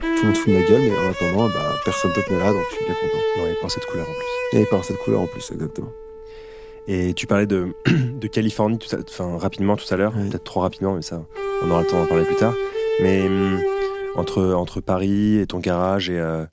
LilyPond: \new Staff \with { instrumentName = "violin" } { \time 4/4 \tempo 4 = 132 e'4 a'4 b'8 cis''8 d''4 | cis''4 b'4 a'2 | b'1 | a'1~ |
a'1~ | a'1~ | a'4 g'2. | a'4 g'2. | }